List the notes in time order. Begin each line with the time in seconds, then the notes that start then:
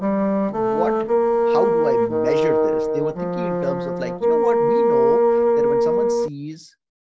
0.00 G3
0.52 A3
1.07 A#3
2.09 D#3
3.14 F3
4.20 A#3